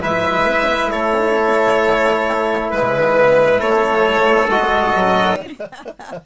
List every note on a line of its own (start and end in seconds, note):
0.00 0.92 G#3
0.00 4.48 E4
0.00 0.90 B4
0.00 0.91 E5
0.91 2.71 A3
0.91 2.70 A4
0.91 2.70 C#5
2.70 3.61 G#3
2.70 3.59 B4
2.70 3.60 B4
3.59 4.48 A3
3.59 5.36 A4
3.59 4.49 C#5
4.48 4.93 G#3
4.48 5.36 F#4
4.48 5.36 D#5
4.94 5.36 F#3